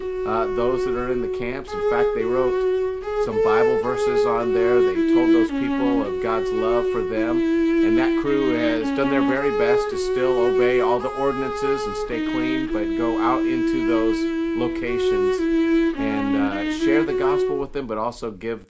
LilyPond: \new Staff \with { instrumentName = "viola" } { \time 4/4 \tempo 4 = 109 fis'2. gis'4 | fis'4. gis'8 a'4 gis'4 | fis'4 e'4 cis'4 fis'4~ | fis'4 e'2 dis'4 |
cis'4 gis'4 fis'2 | gis'2 dis'4 e'4~ | e'2. fis'4 | e'4 cis'4 dis'8 e'8 fis'4 | }